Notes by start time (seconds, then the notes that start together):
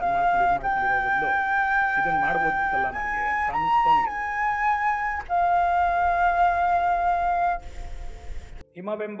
0.00 F5
0.62 G5
2.92 G#5
3.52 A#5
4.06 G#5
5.28 F5